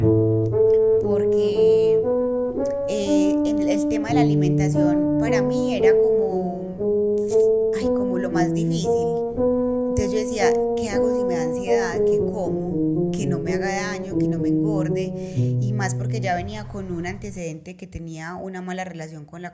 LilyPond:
\new Staff \with { instrumentName = "tuba" } { \time 4/4 \tempo 4 = 117 a,4 a4 gis4 a4 | b4 cis'4 d'2 | d4~ d16 d'4 b4 a8.~ | a16 fis4 gis4 a4 b8.~ |
b16 e4 ais4 b4.~ b16~ | b16 ais4 b4. ais8 gis8 fis16~ | fis16 f8 dis8 f8 cis8 fis4~ fis16 e8 | dis4 fis4 b,2 | }